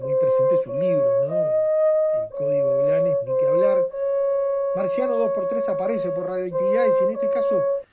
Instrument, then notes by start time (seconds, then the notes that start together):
horn
0.00 C5
0.66 C#5
1.28 D#5
2.30 C#5
3.26 C5
3.90 C#5
6.51 C5
7.14 C#5